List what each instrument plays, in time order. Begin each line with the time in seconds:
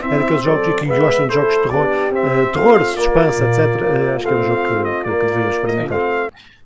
0.00 trombone C4, tuba C4, horn E4, trumpet E5
0.44 tuba F#3, horn A4, trumpet D5
0.85 tuba G#3, trombone B3, horn B4, trumpet E5
1.29 tuba A3, trombone E4, horn A4, trumpet C5
1.70 tuba B3, trombone D4, horn G4, trumpet D5
2.10 tuba C4, trombone C4, trumpet E5
2.55 tuba A3, horn F4, trumpet F5
2.95 tuba A#3, trombone A#3, trumpet D5
3.36 tuba A#2
3.80 tuba A#3
4.22 tuba A3, trombone C4, trumpet F5
4.84 trumpet D#5
5.03 tuba A#3, trombone A#3, trumpet D5
5.66 trumpet D#5
5.90 tuba A3, trombone C4, trumpet F5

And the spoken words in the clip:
é daqueles jogos e que gostam de jogos de terror, uh, terror, suspense, etc. Acho que é um jogo que, que, que deveriam experimentar. Sim.